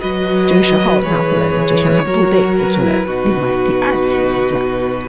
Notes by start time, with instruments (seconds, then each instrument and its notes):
0.00 cello F#3, viola F#4, violin B4 D#5
1.02 cello E3, viola G#4, violin C#5
2.03 cello F#3, viola F#4, violin A#4
2.57 violin B4
2.81 viola E4
3.06 cello B2, viola D#4, violin F#4